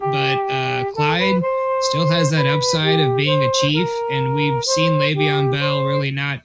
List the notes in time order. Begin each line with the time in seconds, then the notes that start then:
0.00 G4
0.94 A4
1.17 B4
1.40 C5
2.34 B4
2.80 G4
3.25 C5
3.73 A#4
4.65 C5
5.11 G4
5.59 C5